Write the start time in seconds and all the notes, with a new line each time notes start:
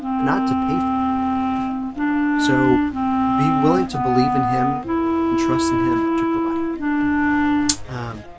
0.00 C4
1.95 D4
2.92 C4
3.89 B3
4.84 E4
6.78 D4